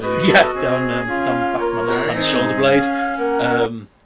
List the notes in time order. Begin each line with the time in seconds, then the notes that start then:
0.00 B3 F#4 B4 D#5
0.28 A4
0.54 C4 G#4
1.05 C#4 F4 F5
1.57 A#3 A#4 C#5
2.10 C4 D#4 G#4 D#5
2.64 C#4 F5
3.17 A#3 A#4 F#5